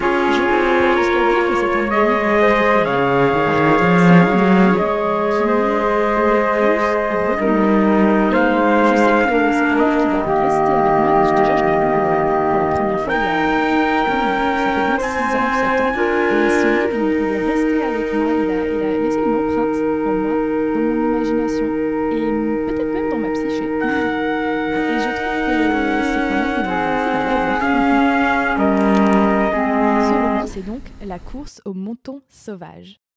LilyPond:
<<
  \new Staff \with { instrumentName = "trumpet" } { \time 4/4 \tempo 4 = 63 cis''2 dis''4 f''4~ | f''4 dis''2.~ | dis''8. f''4. dis''4.~ dis''16~ | dis''4.~ dis''16 g''2 gis''16~ |
gis''4.~ gis''16 g''2~ g''16~ | g''1~ | g''4 fis''2.~ | fis''4 f''4 dis''2 | }
  \new Staff \with { instrumentName = "flute" } { \time 4/4 gis'4 ais'8 cis''4 c''8 cis''4~ | cis''4.~ cis''16 c''2 ais'16~ | ais'8. c''4 ais'4 g'4~ g'16~ | g'4.~ g'16 ais'2 c''16~ |
c''8. ais'2.~ ais'16~ | ais'1~ | ais'1 | gis'2 ais'4 gis'4 | }
  \new Staff \with { instrumentName = "clarinet" } { \time 4/4 f'2 gis'2~ | gis'2.~ gis'8. dis'16~ | dis'4.~ dis'16 d'4 ais4~ ais16~ | ais4.~ ais16 dis'2~ dis'16~ |
dis'8. f'4 dis'2~ dis'16~ | dis'1~ | dis'1~ | dis'4 cis'2 c'4 | }
  \new Staff \with { instrumentName = "cello" } { \time 4/4 cis'8 c'8 ais4 gis4 cis8 dis8 | f8 fis8 gis2~ gis8. g16~ | g8. gis4 ais4 dis4~ dis16~ | dis4.~ dis16 dis'4 cis'4 c'16~ |
c'8. d'4 dis'2 dis16~ | dis1~ | dis2 dis'4 cis'4 | c'4 cis'4 g4 gis4 | }
>>